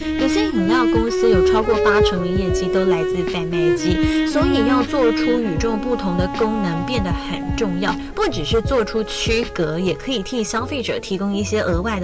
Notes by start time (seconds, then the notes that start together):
0.00 D#4
0.53 E4
1.07 F#4
1.62 G#4
2.16 F#4
3.52 F4
3.78 D#4
4.31 C#4
4.87 D#4
5.42 C#4
8.11 G#4